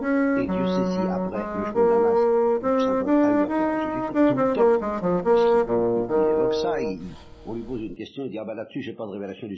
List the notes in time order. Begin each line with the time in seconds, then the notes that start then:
0.00 C#4
0.47 F#3
1.32 G#3
1.73 A#3
2.62 C4
3.05 D4
3.48 D#4
4.13 D4
4.36 C4
4.56 A#3
4.80 G#3
5.01 F3
5.23 A#3
5.65 A#2
6.08 D#3